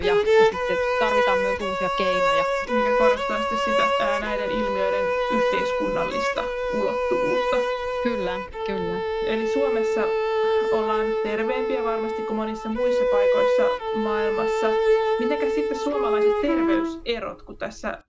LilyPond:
\new Staff \with { instrumentName = "violin" } { \time 4/4 \tempo 4 = 113 gis'8 a'8 b'2 cis''4~ | cis''4 b'4 cis''2 | b'2.~ b'8 cis''8 | b'1 |
a'1~ | a'1 | b'2 a'2~ | a'2 gis'4 e'4 | }